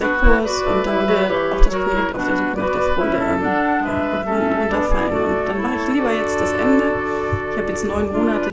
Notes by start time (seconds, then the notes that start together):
0.00 B3 D4 F#4 B4
0.20 E4 C#5
0.44 F#4 B4 D5
0.64 A3
0.85 G3 E4 E5
1.05 F#3 F#4
1.27 E3 G4 C#5
1.68 F#3 F#4 A#4
1.91 E4
2.12 B2 D4 F#4 B4
2.54 B3 F#4 B4 D5
2.96 C#4 E4 E5
3.19 A4
3.38 D4 F#5
3.79 G#3 B4 E5
4.25 A3 C#4 A4
4.67 B3 D4 D5
4.89 E4 G#4
5.09 A3 F#4 A4
5.52 E4 C#5
5.95 D3 F#4 D5
8.10 D4 F4
8.32 B4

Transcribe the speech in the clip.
der Kurs und da würde auch das Projekt auf der Suche nach der Freude ähm, ja, irgendwo hinten runterfallen. Und dann mache ich lieber jetzt das Ende. Ich habe jetzt neun Monate